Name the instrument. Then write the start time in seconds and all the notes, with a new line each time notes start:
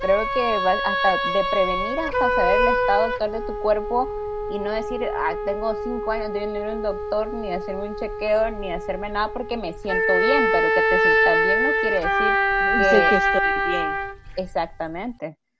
oboe
0.00 C#5
2.12 B4
3.19 G#4
9.87 A4
12.02 G4